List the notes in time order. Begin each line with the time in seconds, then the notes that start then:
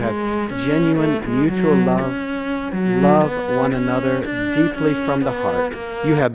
0.00 G#3
0.49 C#4
0.96 A3
1.25 G#3
1.48 F#3
2.01 C#4
2.72 F#3
3.21 B3
3.73 C#4
4.25 D4
4.74 C#4
5.21 B3
5.73 A#3